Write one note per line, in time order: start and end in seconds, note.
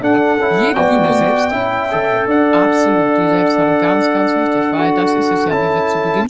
0.00 0.38 D4
0.00 0.75 A4
0.00 0.75 F#5
0.38 0.76 C#4
0.38 0.74 E4
0.74 1.51 B3
0.74 1.50 F#4
0.74 1.50 D5
0.74 2.26 G5
1.50 2.26 C#4
1.50 1.89 E4
1.50 2.26 E5
1.90 4.75 A4
2.26 5.49 D4
2.26 4.74 D5
2.26 5.50 F#5
4.76 5.51 F#4
4.76 6.27 A4
5.50 6.27 C#4
5.50 6.27 E4
5.50 6.26 A5